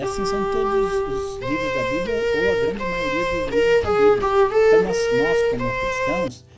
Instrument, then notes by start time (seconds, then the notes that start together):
viola
0.02 G4
1.41 C5
2.06 A#4
2.79 C5
3.51 A#4
3.84 G#4
4.21 G4
4.51 A4
4.87 A#4
5.59 C5